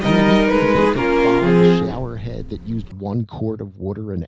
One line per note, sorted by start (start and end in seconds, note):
0.00 0.48 G3
0.00 0.95 D#4
0.00 0.75 A#4
0.00 0.47 D#5
0.47 0.94 G#3
0.47 0.95 B4
0.75 0.97 G#4
0.94 1.41 A#3
0.94 1.43 C#4
0.94 1.91 F4
0.94 1.43 A#4
1.41 1.88 F3
1.41 1.90 C4
1.41 1.91 G#4